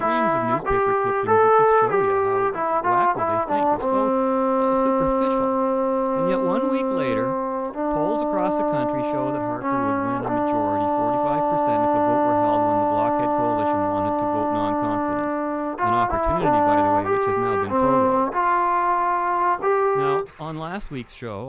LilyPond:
\new Staff \with { instrumentName = "trombone" } { \time 4/4 \tempo 4 = 95 e'4 g'4 a'4 g'4 | e'8 f'8 e'8 d'8 c'2~ | c'1~ | c'16 d'2. cis'8.~ |
cis'16 d'2.~ d'8.~ | d'1~ | d'4 f'8 e'8 d'4 g'4 | c'4 f'2 g'4 | }